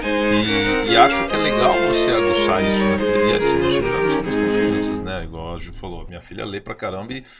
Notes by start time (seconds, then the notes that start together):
0.00 G#3 D#4 C5 G#5
0.43 A#3 C#4 A#4 F#5
0.63 C4 D#4
0.86 C#4 F4 G#4 F5
1.10 G4 A#4
1.26 G#3 G#4 C5 D#5
1.52 F#4
1.71 A3 F4 F5
1.92 D#5
2.13 A#3 A#4 C#5
2.35 G#3
2.53 G3 D#4 D#5
2.78 C#5
2.98 G#3 G#4 C5
3.38 C#3 F4 A#4
3.61 C5
3.71 C#5
3.81 D#3 D#4 G4 A#4
4.05 C#4
4.23 G#2 C4 D#4 G#4